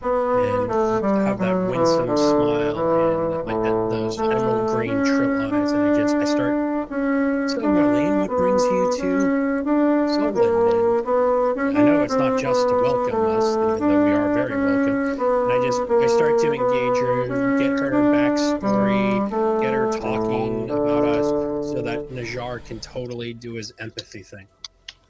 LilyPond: \new Staff \with { instrumentName = "bassoon" } { \time 4/4 \tempo 4 = 87 b4 a8 g8 fis8 e8 d4 | e4 a,4 a4 cis'4 | d'2 cis'4 d'4 | b4 cis'4 d'4 ais4 |
b8. cis'16 d'8 c'8 b4 a4 | d'4 cis'4 b4 ais4 | b4 cis'4 d'4 g4 | a4 a,4 d2 | }